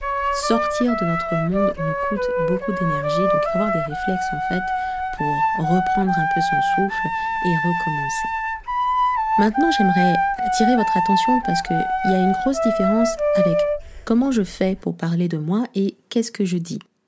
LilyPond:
\new Staff \with { instrumentName = "flute" } { \time 4/4 \tempo 4 = 139 cis''4 d''4 e''4. d''8 | cis''4 b'4 cis''4 d''4 | e''4 fis''2. | a''4 fis''4 g''2 |
a''1 | b''4~ b''16 a''8. g''2 | fis''4 a''4. g''8 fis''4~ | fis''4 e''4. d''4. | }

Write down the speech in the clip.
sortir de notre monde nous coûte beaucoup d'énergie. Donc il faut avoir des réflexes en fait pour reprendre un peu son souffle et recommencer. Maintenant, j'aimerais attirer votre attention parce qu'il y a une grosse différence avec comment je fais pour parler de moi et qu'est-ce que je dis.